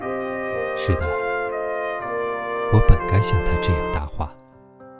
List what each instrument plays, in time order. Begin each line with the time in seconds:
0.00 tuba C4, trombone G4, horn C5, trumpet D#5
0.53 tuba A#3
1.00 tuba A3, trombone F4, trumpet F5
1.51 trumpet D#5
2.00 tuba A#3, horn A#4, trumpet D5
2.99 tuba F3, horn A4, trumpet C5
3.52 trombone D#4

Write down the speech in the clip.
是的，我本该像他这样搭话。